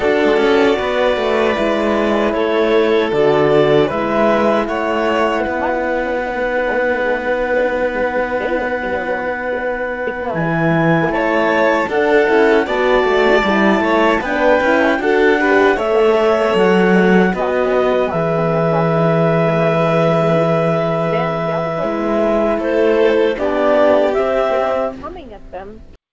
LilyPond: <<
  \new Staff \with { instrumentName = "clarinet" } { \time 4/4 \tempo 4 = 77 d''2. cis''4 | d''4 e''4 fis''2~ | fis''1~ | fis''4~ fis''16 gis''4 a''4 fis''8.~ |
fis''16 a''2 g''4 fis''8.~ | fis''16 e''4 fis''4 dis''4 e''8.~ | e''1~ | e''4 c''4 d''4 e''4 | }
  \new Staff \with { instrumentName = "violin" } { \time 4/4 a'4 b'2 a'4~ | a'4 b'4 cis''4 b'4~ | b'1~ | b'2~ b'16 cis''4 a'8.~ |
a'16 d''4. cis''8 b'4 a'8 b'16~ | b'16 cis''2 b'4.~ b'16~ | b'1~ | b'4 a'4 g'2 | }
  \new Staff \with { instrumentName = "horn" } { \time 4/4 fis'2 e'2 | fis'4 e'2. | dis'1~ | dis'4~ dis'16 e'2 d'8 e'16~ |
e'16 fis'4 e'4 d'8 e'8 fis'8 g'16~ | g'16 a'2 fis'4 gis'8.~ | gis'1 | e'2 d'4 c'4 | }
  \new Staff \with { instrumentName = "cello" } { \time 4/4 d'8 cis'8 b8 a8 gis4 a4 | d4 gis4 a4 b4~ | b1~ | b4~ b16 e4 a4 d'8 cis'16~ |
cis'16 b8 a8 g8 a8 b8 cis'8 d'8.~ | d'16 a4 fis4 b4 e8.~ | e1 | gis4 a4 b4 c'4 | }
>>